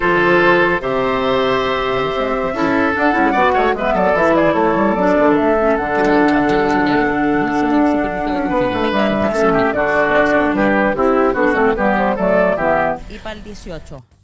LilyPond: <<
  \new Staff \with { instrumentName = "flute" } { \time 4/4 \tempo 4 = 148 c''2 e''2~ | e''2.~ e''16 fis''8.~ | fis''4~ fis''16 e''8 d''8 e''8 d''8 cis''8.~ | cis''16 d''4 e''4 fis''4.~ fis''16~ |
fis''1~ | fis''2 e''2 | d''2 b'4 g'4 | a'4 b'8 c''8 d''4 e''4 | }
  \new Staff \with { instrumentName = "oboe" } { \time 4/4 a'2 c''2~ | c''2~ c''16 a'4.~ a'16~ | a'16 d''8 cis''8 b'8 a'4 gis'8 a'8.~ | a'1~ |
a'1~ | a'4 b'2 a'8 g'8 | fis'2 g'4 e'4 | fis'4 g'4 a'4 g'4 | }
  \new Staff \with { instrumentName = "clarinet" } { \time 4/4 f'2 g'2~ | g'2~ g'16 e'4 d'8 e'16~ | e'16 fis'4 b4 e'4.~ e'16~ | e'16 d'4. cis'8 d'4.~ d'16~ |
d'1~ | d'2. cis'4 | d'2. e'4 | d'8 c'8 b4 a4 b4 | }
  \new Staff \with { instrumentName = "bassoon" } { \time 4/4 f2 c2~ | c4~ c16 c'4 cis'4 d'8 cis'16~ | cis'16 b8 a8 gis8 fis8 e4 a8 g16~ | g16 fis8 d8 a4 d4.~ d16~ |
d2. d'4~ | d'8 cis'8 b8 a8 g4 a4 | d2 g4 c'4 | b8 a8 g4 fis4 e4 | }
>>